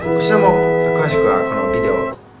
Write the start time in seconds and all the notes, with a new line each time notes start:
0.00 E3 B3 G#4 E5
1.08 A3 C4 A4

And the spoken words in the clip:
こちらも詳しくはこのビデオ